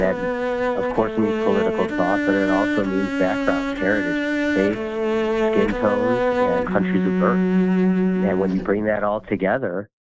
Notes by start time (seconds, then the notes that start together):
0.00 B3
0.95 A3
1.89 D4
2.84 C#4
3.76 D4
4.73 A3
5.71 B3
6.67 F#3